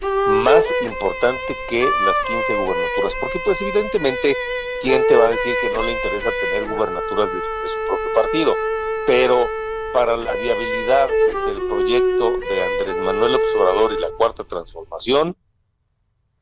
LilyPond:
\new Staff \with { instrumentName = "viola" } { \time 4/4 \tempo 4 = 135 g'4 a'8 b'8 c''2 | d''4 c''4 b'4 c''4~ | c''4 b'2 a'4 | b'4 c''4 b'4 a'4~ |
a'1~ | a'2. b'4~ | b'4 a'8 g'8 fis'2 | b'4 a'2. | }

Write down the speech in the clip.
más importante que las 15 gubernaturas, porque pues evidentemente, ¿quién te va a decir que no le interesa tener gubernaturas de su propio partido? Pero para la viabilidad del proyecto de Andrés Manuel Obrador y la Cuarta Transformación,